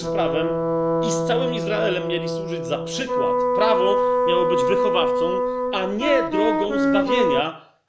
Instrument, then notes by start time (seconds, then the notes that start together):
bassoon
0.00 E3
3.06 B3
5.99 E4
6.30 D#4
6.68 C#4
7.06 B3